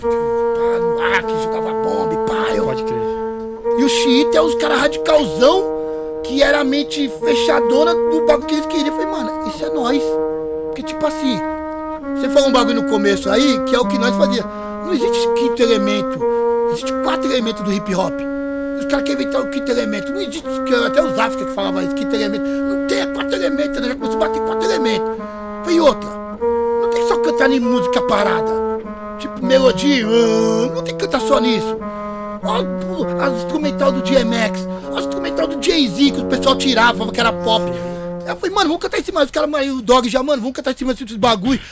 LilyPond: \new Staff \with { instrumentName = "bassoon" } { \time 4/4 \tempo 4 = 50 ais4 a2 ais4 | dis2 ais4 dis'4 | dis4 dis'4 cis'4 c'8 g8 | gis8 ais8 c'8 ais8 c'8 gis8 cis'4~ |
cis'4 c'4 cis'2 | a4 gis4 ais4 b8 a8 | gis8 fis8 e4 a8 gis8 fis8 f8 | fis4 cis4 fis,4 f4 | }